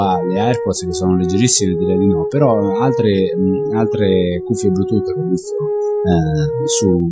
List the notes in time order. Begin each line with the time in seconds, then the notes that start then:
0.00 A#4
0.75 F#4
1.55 G#4
2.32 A#4
3.11 G#4
4.30 F#4
5.43 G#4
6.22 A#4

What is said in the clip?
alle AirPods che sono leggerissime direi di no, però altre, mh, altre cuffie Bluetooth che ho visto eh, su,